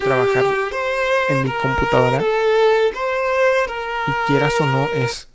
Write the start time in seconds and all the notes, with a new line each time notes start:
0.00 G4
0.71 C5
1.46 A#4
2.19 A4
2.94 C5
3.67 A#4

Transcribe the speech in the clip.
trabajar en mi computadora. Y quieras o no, es,